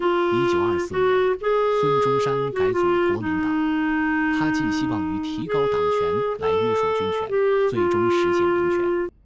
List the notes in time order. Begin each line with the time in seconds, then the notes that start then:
0.00 F4
0.90 F#4
1.40 G#4
2.52 F#4
2.72 F4
3.18 D#4
5.45 G#4
6.39 A4
7.28 G4
7.72 F4